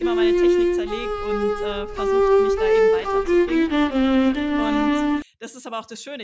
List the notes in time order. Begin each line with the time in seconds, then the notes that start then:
0.01 F4
0.87 G#4
1.96 G4
2.57 A4
3.04 G4
3.26 F4
3.49 E4
3.70 D4
3.90 C4
4.34 D4